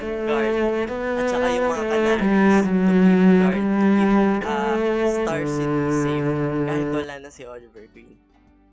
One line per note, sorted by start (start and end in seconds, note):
0.00 0.88 A3
0.88 1.74 B3
1.74 2.19 A3
2.20 2.63 G3
2.63 3.51 F#3
3.53 4.41 G3
4.43 5.29 A3
5.29 7.04 D3